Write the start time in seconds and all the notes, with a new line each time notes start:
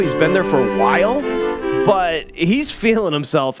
0.00 D3 D4 F#4 C5
0.39 G3 G4 B4
1.19 A3 C4 F4 A4
1.39 B3 D4
1.58 C4 E4 G4